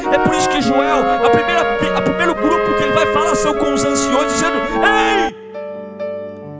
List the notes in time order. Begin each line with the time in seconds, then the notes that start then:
0.00 D#4 F#4 A#4 F#5
0.29 C5
0.58 C#4 G#4 C#5 F5
0.88 C4
1.17 A#3 A#4
1.46 G#3
1.77 F#3 D#5
2.34 G#3 G#4 C5
3.51 C#4 C#5 E5
4.10 A4
4.68 A3 E4 G5